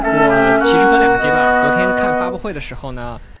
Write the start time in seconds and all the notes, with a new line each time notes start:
0.00 A3 C#4 A4 E5
0.29 G4
0.59 A#3 F#4 F#5
1.17 B3 D#5